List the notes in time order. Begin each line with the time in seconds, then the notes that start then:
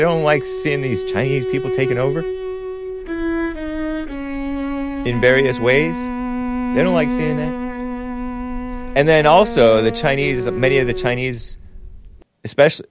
0.00 F#4
3.06 E4
3.55 D#4
4.08 C#4
5.09 B3
9.17 A#3
10.18 F#3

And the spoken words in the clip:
don't like seeing these Chinese people taking over in various ways. They don't like seeing that. And then also the Chinese, many of the Chinese, especially